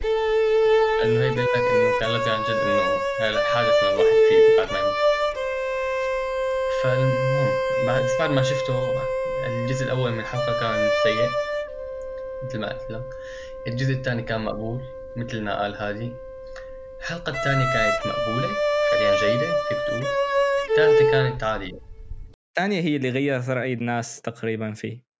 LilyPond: \new Staff \with { instrumentName = "violin" } { \time 4/4 \tempo 4 = 90 a'2 b'4 cis''4~ | cis''4 d''4 a'4 d''4 | c''1~ | c''2.~ c''8 d''8~ |
d''4. c''2~ c''8~ | c''1~ | c''2 e''4 d''4~ | d''2 cis''4 a'4 | }